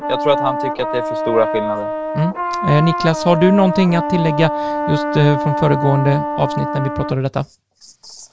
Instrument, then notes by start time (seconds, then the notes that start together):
trombone
0.00 D4
0.80 D#4
2.35 F4
3.10 D#4
3.88 D4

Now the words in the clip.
Jag tror att han tycker att det är för stora skillnader. Mm. Eh, Niklas, har du någonting att tillägga just eh, från föregående avsnitt när vi pratade detta?